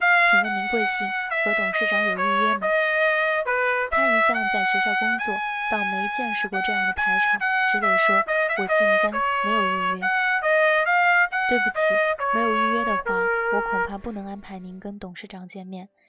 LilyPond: \new Staff \with { instrumentName = "trumpet" } { \time 4/4 \tempo 4 = 138 f''4 fis''2 e''4 | dis''4 cis''4 dis''2 | b'4 e''4 fis''2 | gis''2. fis''4 |
gis''4 fis''4 e''4 dis''8 e''16 fis''16 | dis''4 cis''2 fis''4 | dis''4 f''4 fis''4 dis''4 | cis''2 ais'2 | }